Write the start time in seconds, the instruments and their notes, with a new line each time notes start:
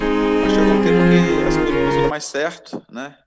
0.00 cello G#3, viola C4, violin D#4 G#4
0.44 cello G3
0.82 cello F3, violin F4
1.26 cello D#3
1.67 cello C#3, viola C#4, violin A#4